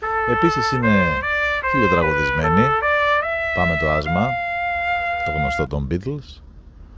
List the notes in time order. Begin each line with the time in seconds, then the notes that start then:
0.01 A4
0.82 C5
1.21 D5
1.62 C5
2.01 B4
2.43 A4
2.81 D5
3.22 E5
4.05 F5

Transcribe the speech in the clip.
Επίσης είναι χιλιοτραγωδισμένη, πάμε το άσμα, το γνωστό των Beatles.